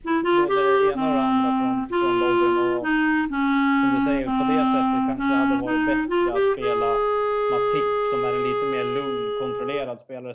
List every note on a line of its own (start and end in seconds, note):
0.04 0.23 E4
0.23 0.47 F4
0.47 0.94 G4
0.94 1.87 C4
1.89 2.81 F4
2.81 3.28 D#4
3.29 4.22 C#4
4.23 5.16 C4
5.16 5.62 C#4
5.63 6.07 D#4
6.07 6.31 F4
6.32 6.56 G4
6.59 9.84 G#4